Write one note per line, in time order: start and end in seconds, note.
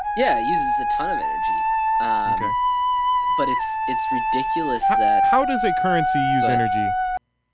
0.00 1.20 G#5
1.20 2.39 A5
2.39 3.58 B5
3.58 4.78 A5
4.81 5.39 G5
5.39 7.17 F#5